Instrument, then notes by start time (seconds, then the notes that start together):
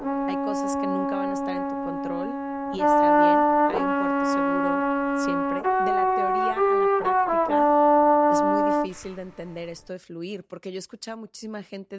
trombone
0.00 C#4
2.79 D4
3.77 C#4
5.63 F#4
6.56 G4
7.04 F#4
7.27 E4
7.48 D4